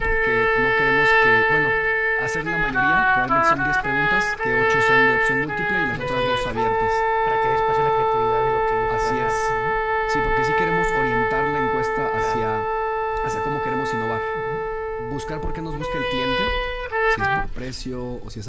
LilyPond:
\new Staff \with { instrumentName = "oboe" } { \time 4/4 \tempo 4 = 110 a'1~ | a'8 gis'8 fis'4 e'8 fis'8 gis'4 | a'2 gis'4 b'4 | a'1~ |
a'1~ | a'1~ | a'1~ | a'4 b'2 a'8 g'8 | }